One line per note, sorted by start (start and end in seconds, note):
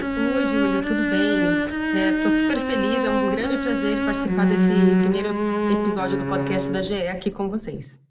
0.00 0.83 C#4
0.83 1.69 D4
1.69 2.53 D#4
2.53 3.39 C4
3.42 4.27 C#4
4.27 5.12 F#3
5.12 5.97 G#3
5.97 6.83 C#3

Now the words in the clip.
Oi, Júlio, tudo bem? Estou é, super feliz, é um grande prazer participar desse primeiro episódio do podcast da GE aqui com vocês.